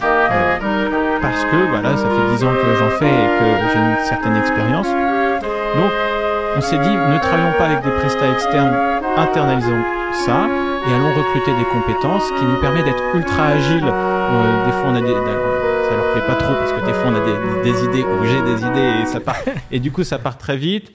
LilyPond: <<
  \new Staff \with { instrumentName = "flute" } { \time 4/4 \tempo 4 = 100 dis''4 ais'4 c''4 ais'4 | dis''4 f''4 g''4 gis''4 | f''4 dis''2 f''4 | g''4 gis''4 f''4 fis''4 |
gis''2 ais''2~ | ais''4 gis''2 fis''4~ | fis''4 dis''2 e''4 | dis''8 cis''2~ cis''8 b'4 | }
  \new Staff \with { instrumentName = "oboe" } { \time 4/4 g'8 gis'8 ais'8 g'8 gis'4 ais'4 | c''4 ais'2 gis'4 | cis''4 c''2 cis''4~ | cis''4 dis''4. cis''8 c''8 ais'8 |
gis'4 cis''2. | dis''2 cis''8 b'8 ais'4~ | ais'4 b'2.~ | b'2 ais'4 fis'4 | }
  \new Staff \with { instrumentName = "clarinet" } { \time 4/4 ais4 dis'2~ dis'8 f'8 | g'4 f'4 dis'2 | f'8 g'8 gis'2. | ais'4 gis'2 fis'4 |
f'2 fis'2~ | fis'2 f'4 fis'4~ | fis'2. e'8 fis'8 | gis'4 fis'4. e'8 dis'4 | }
  \new Staff \with { instrumentName = "bassoon" } { \time 4/4 dis8 f8 g8 dis8 gis4 g4 | c'4 d'4 dis'4 c'4 | cis'4 gis2 cis'4 | c'8 ais8 c'4 cis'4 dis'4 |
f'4 cis'4 fis'4 f'4 | dis'8 cis'8 b4 cis'4 fis4~ | fis4 b4 ais4 gis4 | fis8 e8 fis4 fis,4 b,4 | }
>>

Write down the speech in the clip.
Euh, parce que voilà, ça fait dix ans que j'en fais et que j'ai une certaine expérience. Donc, on s'est dit, ne travaillons pas avec des prestats externes, internalisons ça et allons recruter des compétences qui nous permet d'être ultra agile. Euh, des fois, on a des, alors ça leur plaît pas trop parce que des fois on a des, des, des idées ou j'ai des idées et ça part et du coup ça part très vite.